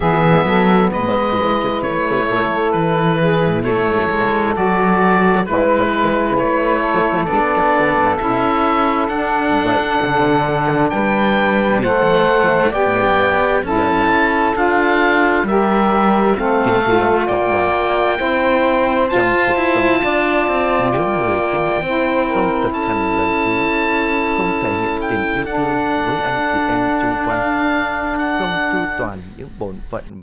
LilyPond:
<<
  \new Staff \with { instrumentName = "oboe" } { \time 4/4 \tempo 4 = 66 e''4 dis''4 cis''4 b'4 | cis''4 d''4 b'4 cis''4 | d''4 e''4 fis''2 | g''4 fis''4 g''4 a''4 |
f''4 e''4 f''4 g''4~ | g''4 a''2 g''4~ | g''4 a''2~ a''8 g''8 | fis''2 f''4 fis''4 | }
  \new Staff \with { instrumentName = "saxophone" } { \time 4/4 gis'8 a'8 b'4. a'4 gis'8 | a'2 b'4. a'8~ | a'1 | b'4 c''4 d''4 a'4~ |
a'4 ais'4 a'4 d''4 | c''2 d''2 | c''8 ais'8 a'2.~ | a'1 | }
  \new Staff \with { instrumentName = "saxophone" } { \time 4/4 b4. e'2~ e'8~ | e'4 fis'4 e'2 | d'4 e'4 d'2~ | d'4 a'4 g'4 e'4 |
f'4 g'4 c'8 f'4. | e'4 f'2. | e'1 | d'1 | }
  \new Staff \with { instrumentName = "cello" } { \time 4/4 e8 fis8 gis4 a4 e4 | a8 gis8 fis4 gis4 a4 | b4 cis'4 d'4 d4 | g4 a4 b4 cis'4 |
d'4 g4 a4 ais4 | c'4 f'8 e'8 d'8 c'8 ais4 | c'4 cis'2. | d'1 | }
>>